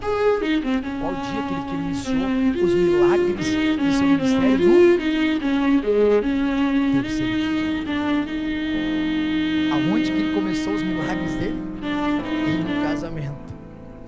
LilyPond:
\new Staff \with { instrumentName = "viola" } { \time 4/4 \tempo 4 = 147 gis'4 dis'8 c'8 cis'2~ | cis'4 c'4~ c'16 f'4.~ f'16~ | f'16 dis'4 cis'4 c'4 f'8.~ | f'16 dis'4 cis'4 gis4 cis'8.~ |
cis'4~ cis'16 dis'2 d'8.~ | d'16 dis'2.~ dis'8.~ | dis'1~ | dis'4 d'4 dis'4 d'4 | }